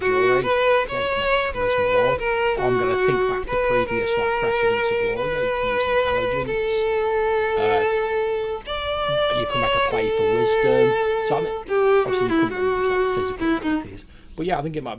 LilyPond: \new Staff \with { instrumentName = "violin" } { \time 4/4 \tempo 4 = 139 fis'4 b'4 cis''4. b'8~ | b'4 ais'4 fis'2 | b'4 ais'2. | b'2. a'4~ |
a'1 | d''2 cis''4 a'4~ | a'2. g'4 | fis'8 e'8 fis'2 e'8 dis'8 | }